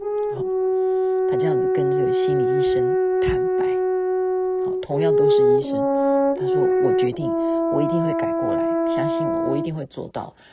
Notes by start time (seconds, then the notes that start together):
0.00 G#4
0.36 F#4
4.90 G#4
5.62 C#4
6.36 F#4
7.12 E4